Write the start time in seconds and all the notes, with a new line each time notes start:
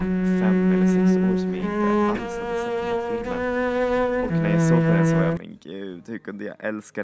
0.00 F#3
1.62 G#3
2.17 A#3
3.24 B3
4.29 E3